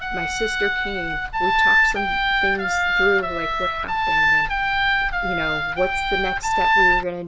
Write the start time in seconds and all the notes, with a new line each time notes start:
0.00 F#5
1.33 A5
1.95 G5
2.58 F5
3.22 E5
3.87 A5
4.49 G5
5.12 F5
5.75 G5
6.42 A5